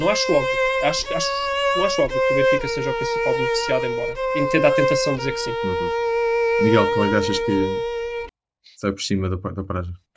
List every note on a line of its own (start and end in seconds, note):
0.00 1.02 C5
1.05 2.08 C#5
2.09 2.59 C5
2.59 4.14 A#4
4.15 5.17 C5
5.17 8.27 A#4